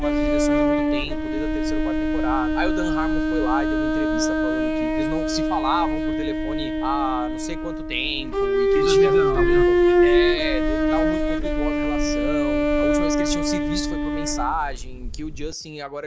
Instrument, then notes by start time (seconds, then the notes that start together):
viola
0.00 D4
1.09 D#4
8.32 G4
9.35 F4
10.37 D#4
11.42 D4